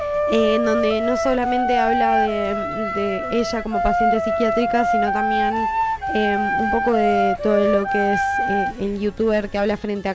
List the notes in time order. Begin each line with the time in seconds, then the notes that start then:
0.00 D5
0.90 E5
1.40 F#5
1.85 G5
2.26 E5
3.70 F5
4.14 E5
4.60 F5
5.06 G5
5.51 A5
6.00 G5
6.90 F5
7.38 D5
7.84 G5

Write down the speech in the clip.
en donde no solamente habla de, ella como paciente psiquiátrica, sino también Em, un poco de todo lo que es eh, el youtuber que habla frente a